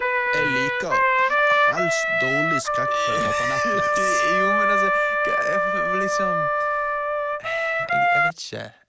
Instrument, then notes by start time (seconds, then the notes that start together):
trumpet
0.00 B4
0.90 C5
1.29 D5
1.76 E5
2.65 D5
7.43 E5
7.89 F5